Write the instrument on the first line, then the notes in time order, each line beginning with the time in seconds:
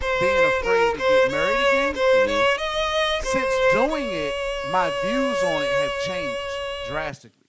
violin
0.01 C5
0.62 A#4
0.99 C5
1.28 C#5
1.95 C5
2.27 C#5
2.57 D#5
3.24 C5
3.89 C#5